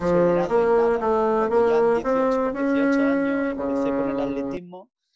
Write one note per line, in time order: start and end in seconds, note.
0.00 0.48 F3
0.48 0.99 A#3
1.00 1.49 A3
1.49 2.00 A#3
2.03 2.53 C4
2.53 3.55 C#4
3.57 4.57 C#3